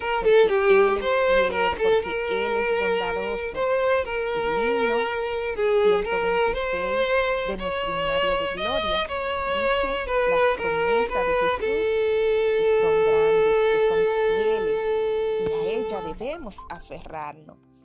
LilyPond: \new Staff \with { instrumentName = "violin" } { \time 4/4 \tempo 4 = 119 ais'8 a'8 g'4 c''4 ais'8 a'8 | ais'2. c''4 | ais'2. gis'4 | ais'4 c''2 cis''4~ |
cis''4 dis''4 cis''2 | b'4 ais'4 b'4 a'4~ | a'1~ | a'1 | }